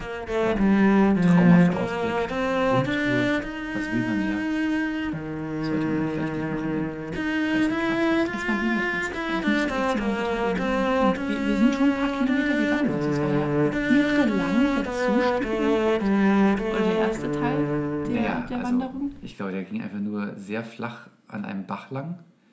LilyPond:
\new Staff \with { instrumentName = "cello" } { \time 4/4 \tempo 4 = 105 ais8 a8 g4 f4 ais4 | c'4 d'4 dis'2~ | dis'4 dis2.~ | dis8 dis'4 e'4 f'4. |
e'8 d'8 c'8 ais4 c'4 cis'8~ | cis'4. d'4 d4. | d'4 cis'4 b4 a4 | g4 a4 d2 | }